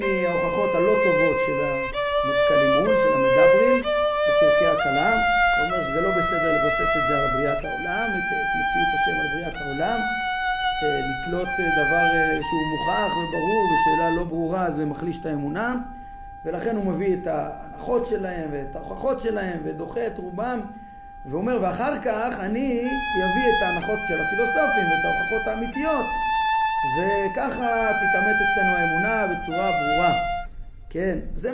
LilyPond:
\new Staff \with { instrumentName = "violin" } { \time 4/4 \tempo 4 = 63 c''2 d''4 c''4 | d''4 f''4 e''2 | g''2 fis''2 | g''4 ais''4 a''4 g''4~ |
g''1~ | g''1 | gis''4 g''2 a''4~ | a''4 g''2 f''4 | }